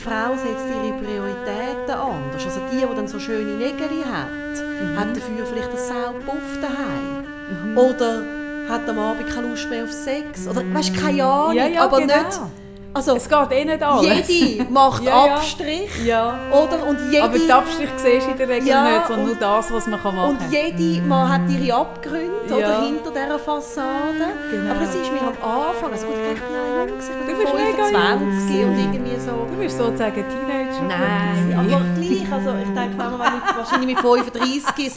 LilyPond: \new Staff \with { instrumentName = "cello" } { \time 4/4 \tempo 4 = 58 c'4 b4 c'4 cis'4 | d'4 b4 cis'4 d'4~ | d'2 fis4 g4~ | g2.~ g8. c'16~ |
c'16 d'8 e'8 c'8 f'2~ f'16 | f4 ais2 dis'8 d'8 | c'8 ais8 a8 b8 c'4 g4 | c4 c'4 f4 g4 | }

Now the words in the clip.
Frau setzt ihre Prioritäten anders. Also die, die dann so schöne Nägel hat, hat dafür vielleicht einen Saupuff daheim. Oder hat am Abend keine Lust mehr auf Sex. Oder, weißt du, keine Ahnung, Ja, ja, aber genau. nicht... Also, Es geht eh nicht alles. jede macht Ja, ja. Abstrich, Ja. oder? Und jede, Aber die Abstrich siehst du in der Regel Ja, nicht, sondern und- nur das, was man kann machen und jede man hat ihre Abgründe Ja. oder hinter dieser Fassade. Genau. Aber das ist mir am Anfang, also gut, ich bin ja jung, ich bin Du bist mega 25 jung und irgendwie so... Du bist sozusagen Teenager. Nein, aber gleich, also ich denke, wenn man mit, wahrscheinlich mit 35